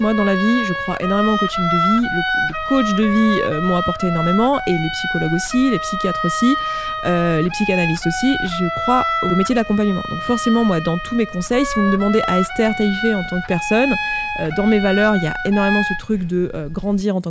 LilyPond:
\new Staff \with { instrumentName = "oboe" } { \time 4/4 \tempo 4 = 120 cis''2 dis''4 e''4 | fis''4 dis''4 cis''4 dis''4 | e''4 fis''2 dis''4~ | dis''2. gis''4 |
fis''4 e''2 dis''4~ | dis''2. cis''4 | e''4 fis''2 gis''4~ | gis''4 fis''2 gis''4 | }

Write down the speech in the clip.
Moi, dans la vie, je crois énormément au coaching de vie. les coachs de vie m'ont apporté énormément et les psychologues aussi, les psychiatres aussi, les psychanalystes aussi. Je crois au métier de l'accompagnement. Donc forcément, moi, dans tous mes conseils, si vous me demandez à Esther Taïfé en tant que personne, euh, dans mes valeurs, il y a énormément ce truc de euh, grandir en tant